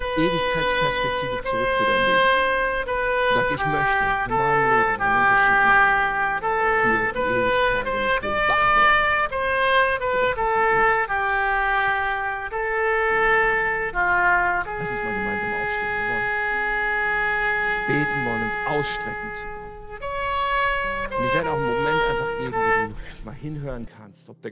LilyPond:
\new Staff \with { instrumentName = "oboe" } { \time 4/4 \tempo 4 = 84 b'2 c''2 | b'4 g'4 a'4 g'4~ | g'4 a'4 b'4 c''8 d''8~ | d''4 c''4 b'8 a'4 g'8~ |
g'4. a'2 f'8~ | f'8 gis'2.~ gis'8~ | gis'1 | cis''4. c''8 ais'4. a'8 | }